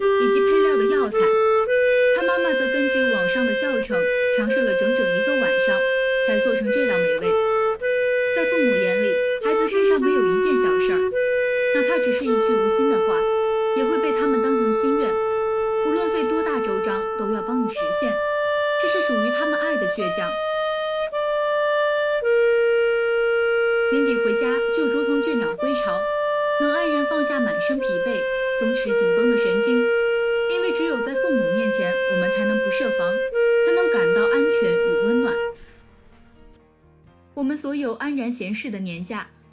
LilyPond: \new Staff \with { instrumentName = "clarinet" } { \time 4/4 \tempo 4 = 54 g'4 a'8 b'8 c''4. b'8 | c''2 b'8 a'8 b'4~ | b'8 a'16 g'16 fis'4 b'4 a'4~ | a'1 |
d''2 dis''4 d''4 | ais'2. d''4~ | d''4 c''4 ais'2 | c''2 ais'2 | }